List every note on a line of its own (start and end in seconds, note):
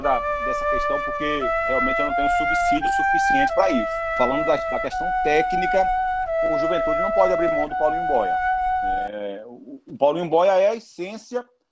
0.02 1.40 D5
1.40 2.09 E5
2.09 2.78 F5
2.81 3.48 G5
3.48 4.88 E5
4.89 6.26 F#5
6.26 7.65 E5
7.68 9.08 F#5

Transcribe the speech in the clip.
da, dessa questão porque realmente eu não tenho subsídio suficiente para isso. Falando da, da, questão técnica, o Juventude não pode abrir mão do Paulinho Boia. É, o, o Paulinho Boia é a essência